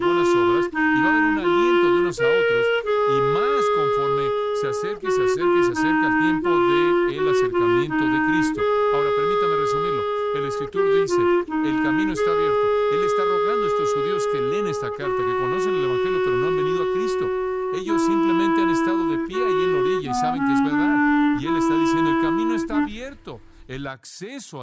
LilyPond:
\new Staff \with { instrumentName = "clarinet" } { \time 4/4 \tempo 4 = 84 f'4 dis'4 f'4 ais'4 | gis'2. fis'8 f'8 | dis'4 f'4 fis'8 f'8 dis'4 | gis'2. g'8 f'8 |
dis'4 gis'2.~ | gis'4 fis'2.~ | fis'4 e'2 fis'4 | b8 cis'8 d'4 e'4.~ e'16 d'16 | }